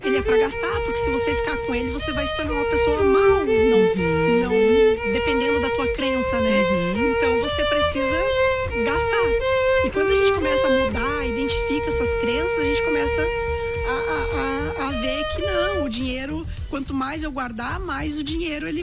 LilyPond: \new Staff \with { instrumentName = "violin" } { \time 4/4 \tempo 4 = 121 g'8 a'8 ais'2. | dis''4 ais'4 g'4 a'4 | ais'4 a'4 ais'2 | c''2 ais'4 d''4 |
c''4. ais'4. c''4 | g'4 c''4 ais'2~ | ais'1~ | ais'2 dis''4 d''4 | }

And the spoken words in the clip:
ele é para gastar, porque se você ficar com ele, você vai se tornar uma pessoa mal, não, não dependendo da tua crença, né? Então você precisa gastar. E quando a gente começa a mudar, identifica essas crenças, a gente começa a, a, a, a ver que não, o dinheiro, quanto mais eu guardar, mais o dinheiro ele